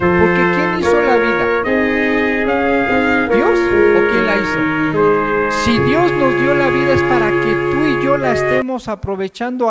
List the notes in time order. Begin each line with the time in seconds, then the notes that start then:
0.00 F3 F4 A4 C5
0.81 A#3 A#4 C#5
1.63 C4 D#4 G#4 D#5
2.45 C#4 F5
2.88 C4 D#4
3.27 A#3 F4 A#4 C#5
3.71 G#3
4.10 F#3 D#4
4.51 D#3
4.92 G#3 G#4 C5
5.73 C#3 F4 C#5
8.21 F#4 D#5